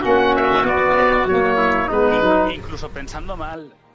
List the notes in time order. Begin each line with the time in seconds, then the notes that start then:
0.00 A#3 C#4 F#4 F#5
0.35 E5
0.62 B3 D5
1.25 F#3 A#3 C#5
1.57 E4
1.87 G#3 B3 D#4 B4
2.21 F#3 D#4